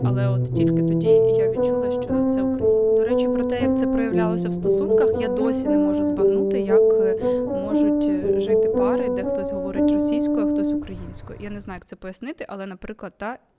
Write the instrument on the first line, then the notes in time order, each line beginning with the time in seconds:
tuba
0.00 B2
0.54 E3
1.03 A3
1.55 B3
2.08 C4
2.60 A3
3.07 B3
3.59 C4
4.10 F3
4.62 G3
4.87 A3
5.13 B3
5.38 C4
5.65 D4
6.17 G3
6.67 A3
7.21 B3
7.46 C#4
7.69 D4
8.22 G3
8.47 A3
8.73 B3
9.22 C#4
9.75 D4